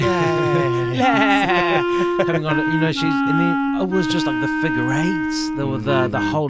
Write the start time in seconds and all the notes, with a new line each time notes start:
0.00 F4
0.98 C#4
1.45 F4
2.45 D#4
2.93 C#4
3.88 D#4
5.85 F4
6.10 D#4